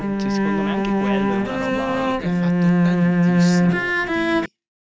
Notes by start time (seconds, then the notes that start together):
0.00 G3
1.45 C4
2.23 F3
3.72 F4
4.07 E4